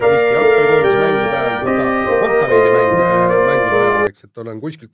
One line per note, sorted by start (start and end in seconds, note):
0.00 0.40 A#3
0.00 1.64 A#4
0.00 2.05 D5
0.00 0.83 F5
0.40 0.82 A3
0.82 1.22 G3
0.82 1.65 G5
1.22 1.63 A#3
1.64 2.05 C4
1.64 2.47 G4
1.64 3.28 D#5
2.05 2.48 A#3
2.05 2.25 C5
2.27 2.46 A#4
2.46 2.89 A3
2.46 4.07 F4
2.46 3.70 C5
2.91 3.30 F3
3.28 3.69 A#3
3.28 4.07 D5
3.69 4.07 G#3
3.69 3.91 A#4
3.92 4.07 G#4